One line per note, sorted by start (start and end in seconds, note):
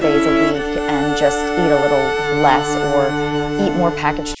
0.00 0.56 C#4
0.00 0.55 E4
0.00 4.35 A4
0.00 0.54 E5
0.54 4.35 D4
0.54 2.19 D4
0.54 4.35 F#5
2.19 4.35 D3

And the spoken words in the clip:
days a week and just eat a little less or eat more packaged